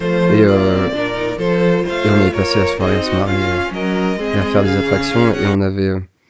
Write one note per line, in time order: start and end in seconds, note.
0.00 0.46 F3
0.00 0.44 A3
0.00 0.90 F4
0.00 0.46 C5
0.47 0.91 A#3
0.47 0.72 A#3
0.47 1.39 D5
0.72 0.93 C4
0.91 1.37 A#2
0.91 1.13 D4
0.91 1.38 A#4
1.13 1.37 D#4
1.37 1.84 F3
1.37 2.78 F4
1.37 1.84 A4
1.37 1.85 C5
1.84 2.34 A3
1.84 2.31 C5
1.84 2.32 F5
2.32 2.78 A#3
2.32 2.80 A#4
2.32 2.79 C#5
2.78 3.24 C4
2.78 3.24 D#4
2.78 3.03 G#4
2.78 3.26 D#5
3.05 3.26 F#4
3.25 3.70 C#4
3.25 4.18 C#4
3.25 3.73 F4
3.25 3.72 F5
3.70 4.15 F#3
3.70 4.18 A#4
3.70 4.64 D#5
4.15 4.62 G#3
4.15 4.64 C4
4.15 5.55 G#4
4.64 5.10 C#3
4.64 5.34 C#4
4.64 5.33 F5
5.12 5.55 C#4
5.33 5.55 D#4
5.33 5.55 F#5